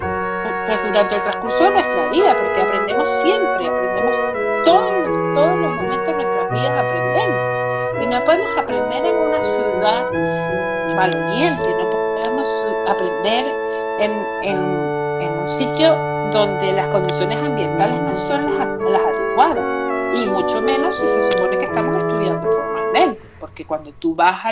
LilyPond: <<
  \new Staff \with { instrumentName = "trumpet" } { \time 4/4 \tempo 4 = 83 cis''2 dis''4 e''4 | fis''4 dis''4 e''8 dis''8 cis''4~ | cis''4 dis''2 e''4 | fis''2 gis''2 |
a''1 | fis''1~ | fis''2 cis''4 fis''8 e''8 | d''2. cis''4 | }
  \new Staff \with { instrumentName = "horn" } { \time 4/4 ais'2 b'2 | cis''4 b'2. | ais'4 b'2~ b'8 ais'8 | b'1 |
cis''1 | a'1~ | a'2~ a'8 g'8 fis'4~ | fis'4 e'8 fis'8 gis'4 a'4 | }
  \new Staff \with { instrumentName = "trombone" } { \time 4/4 fis'2. gis'4 | fis'2 e'8 fis'8 gis'4 | fis'2. e'4 | dis'2 e'2~ |
e'1 | d'1~ | d'2 e'4 cis'4 | d'8 cis'8 b4 e'2 | }
  \new Staff \with { instrumentName = "tuba" } { \time 4/4 fis2 b4 ais8 gis8 | ais4 b8 ais8 gis8 fis8 e4 | fis4 b,2 cis'4 | b8 a8 gis8 fis8 e8 fis8 e4 |
a1 | d1~ | d8 e8 fis8 g8 a4 ais4 | b8 a8 gis8 fis8 e4 a4 | }
>>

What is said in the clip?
pues durante el transcurso de nuestra vida, porque aprendemos siempre, aprendemos todos los, todos los momentos de nuestras vidas aprendemos. Y no podemos aprender en una ciudad maloliente, no podemos aprender en, en, en, un sitio donde las condiciones ambientales no son las, las adecuadas. Y mucho menos si se supone que estamos estudiando formalmente, porque cuando tú vas a